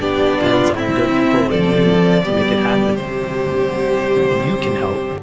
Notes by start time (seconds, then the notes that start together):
0.00 B3 D4 G4 D5
0.40 F4
0.74 C4 E4 E5
1.48 F3 A4 D5
2.23 G3 B3 G4
2.96 C3 G3 C5